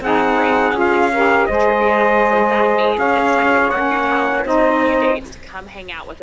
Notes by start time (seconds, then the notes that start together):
0.00 C4 D#4 G#4 F#5
0.72 C#4 F4
0.79 F5
1.12 G4 A#4
1.46 G#3 G#4 C5 D#5
2.97 C#4 C#5 F5
3.70 A#3 C#4 F#5
4.44 C4 D#4 C5 D#5